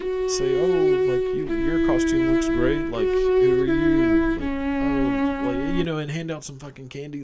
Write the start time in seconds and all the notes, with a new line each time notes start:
0.00 F#4
1.47 E4
2.95 F#4
3.67 E4
4.39 C#4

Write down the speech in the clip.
say, oh, like, you your costume looks great. Like, who are you? Like, oh, like, you know, and hand out some fucking candy.